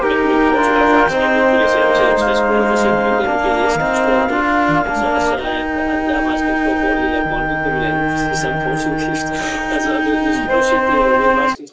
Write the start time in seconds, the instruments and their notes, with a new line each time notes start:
0.00 cello D#4, trombone G4, flute A#4, clarinet G5
0.54 cello D4, trombone F4
1.08 cello C4, trombone D#4, flute C5
1.63 cello A#3
2.15 cello G#3, clarinet F5
3.25 cello A#3, trombone D4, flute A#4
3.77 cello C4, trombone D#4
4.29 cello D4, trombone F4
4.87 cello A#3, trombone D4
5.38 cello D#4, trombone D#4, clarinet G5
7.25 cello D#3
9.42 cello D#4
10.48 cello C4, flute C5